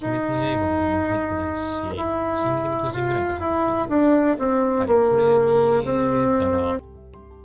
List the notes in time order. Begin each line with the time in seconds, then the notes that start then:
0.00 D#4
1.96 E4
2.93 F4
3.39 E4
3.89 D4
4.38 C4
4.87 A#3
5.84 C4